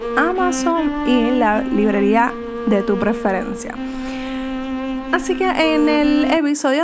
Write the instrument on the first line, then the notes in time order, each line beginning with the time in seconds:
viola
0.00 A#3
0.36 C4
0.75 D4
1.51 C4
2.26 A#3
3.75 C4
5.62 A#3
6.00 C4